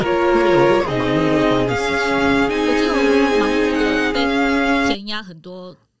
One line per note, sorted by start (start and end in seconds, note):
0.00 0.83 A#3
0.00 0.85 F4
0.00 0.82 A#4
0.00 0.86 C#5
0.83 1.68 C4
0.83 1.65 D#4
0.83 4.94 G#4
0.83 1.68 D#5
1.65 2.47 C#4
1.65 2.49 C#4
1.65 2.49 F5
2.49 4.14 C4
2.49 2.90 D#4
2.49 3.72 G#5
2.90 3.30 C#4
3.30 4.13 D#4
3.74 4.13 F#5
4.13 4.95 C#4
4.13 4.95 F5